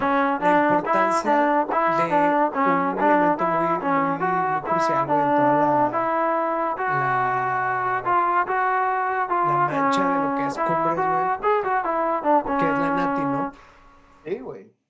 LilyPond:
\new Staff \with { instrumentName = "trombone" } { \time 4/4 \tempo 4 = 142 cis'4 d'4 e'4 d'4 | e'4 d'4 cis'4 d'4 | e'4 cis'4 fis'4 e'4 | d'2 e'2 |
fis'2. f'4 | fis'2 f'4 cis'4~ | cis'4 e'4 fis'4 gis'8 fis'8 | e'4 d'8 cis'2~ cis'8 | }